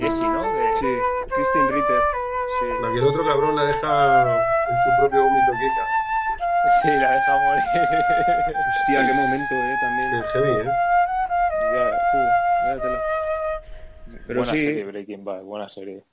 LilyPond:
\new Staff \with { instrumentName = "flute" } { \time 4/4 \tempo 4 = 141 e'4 a'4 b'4 c''4 | d''4 b'2 a'4~ | a'4 f''4 e''4 f''4 | g''4 a''2 f''4 |
g''2 f''2 | g''2 gis''2 | dis''4 f''4 fis''8 f''8 dis''4 | f''2 dis''2 | }